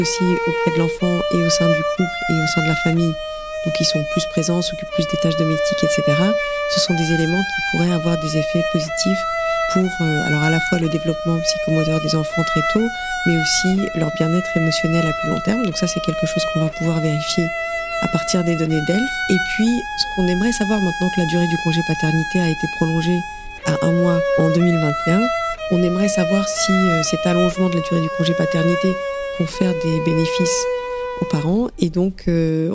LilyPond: \new Staff \with { instrumentName = "violin" } { \time 4/4 \tempo 4 = 61 ais'4 d''4 f''4 dis''4~ | dis''4 d''2 g''4 | dis''4 e''4 fis''4 dis''4~ | dis''8 e''8 fis''4 e''2 |
dis''4 e''2 fis''4 | gis''1 | cis''4 e''4 dis''4 e''8 dis''8 | cis''2 b'2 | }